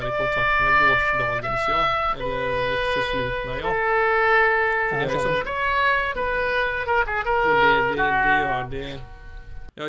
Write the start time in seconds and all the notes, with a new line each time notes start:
0.00 D5
1.42 E5
2.19 B4
3.62 A4
5.08 B4
5.45 C#5
6.15 B4
6.86 A#4
7.06 G#4
7.25 A#4
7.97 F#4